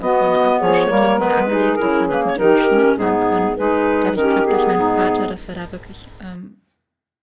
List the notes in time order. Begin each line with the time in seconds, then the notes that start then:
0.00 B3 F#4 D#5
0.58 F3 G#4 C#5
0.87 G3 A#3 A#4
1.18 G#3 B3 B4
1.47 D#4 G#4
1.75 C#3 E4 A#4
2.08 A#3 B4
2.26 C#5
2.36 D#3 D#4 G4 A#4
2.68 C#4
2.95 G#2 B3 D#4 G#4
3.55 G#3 D#4 G#4 B4
4.14 D#3 C#4 G4 A#4
4.46 B3 G#4
4.75 G#2 D#4